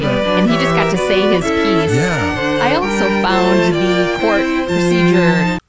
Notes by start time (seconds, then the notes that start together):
0.00 G3 B3 B4 D5
0.24 F#3 D4
0.46 E3 G4 C#5 E5
0.73 A#4
0.94 B3 F#4 B4 D5
1.41 C#4 E4 A4 E5
1.87 D4 F#5
2.10 A#4
2.34 D3 C5
2.80 G3 A#4 G5
3.26 A3 F4 C5 A5
3.71 A#3 D5 G5
4.18 C4 E4 C5
4.66 F3 F4 A5
4.90 G5
5.12 A5
5.38 D#4